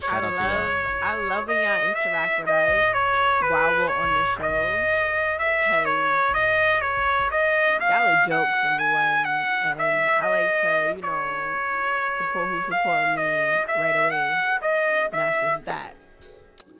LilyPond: \new Staff \with { instrumentName = "trumpet" } { \time 4/4 \tempo 4 = 123 cis''2. dis''4 | e''4 dis''4 cis''4 b'4 | cis''4 dis''2 e''4 | cis''4 dis''4 cis''4 dis''4 |
f''4 fis''4 gis''4 fis''4 | e''4 dis''4. cis''4.~ | cis''2 f''4 dis''4 | e''4 fis''4 dis''4 e''4 | }